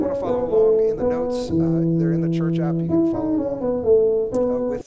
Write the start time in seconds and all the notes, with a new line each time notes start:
0.00 C#4
0.26 B3
0.49 A3
0.99 B3
1.49 E3
2.89 E4
3.13 D#4
3.37 C#4
3.60 B3
3.83 A3
4.32 B3